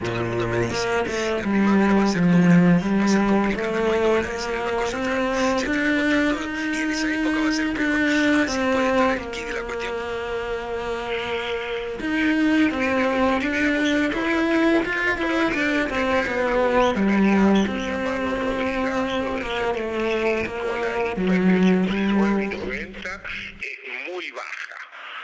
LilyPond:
\new Staff \with { instrumentName = "cello" } { \time 4/4 \tempo 4 = 85 ais,4 ais8 a8 g4 f4 | g4 a4 ais4 c'4 | d'4 dis'2 d'4 | c'4 ais2.~ |
ais4 dis'4 c'4 d'4 | e'4 f'8 e'8 d'8 c'8 b4 | g4 c'2~ c'8 ais8 | a4 ais4 fis4 g4 | }